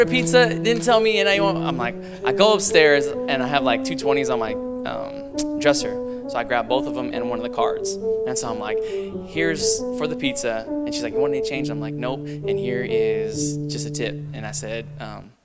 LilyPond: \new Staff \with { instrumentName = "tuba" } { \time 4/4 \tempo 4 = 135 e2 a4 e4 | fis4 g4 a4 b4 | c'4 a4 b4 cis'4 | d'4 b4 cis'4 d'4 |
b4 a8 g8 a4 b8 a8 | g8 fis8 g8 a8 b4 cis'4 | d'4 a4 d2 | g4 a4 d2 | }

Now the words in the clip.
a pizza, didn't tell me, and I, I'm like, I go upstairs and I have like two 20s on my um, dresser. So I grab both of them and one of the cards. And so I'm like, here's for the pizza. And she's like, you want any change? I'm like, nope. And here is just a tip. And I said, um,